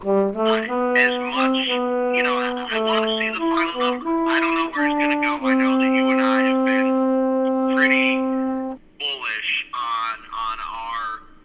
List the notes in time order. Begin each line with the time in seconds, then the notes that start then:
0.02 G3
0.34 A3
0.67 B3
1.33 C4
1.67 B3
2.68 A3
3.36 E4
3.72 B3
4.01 E4
4.73 D4
5.39 C4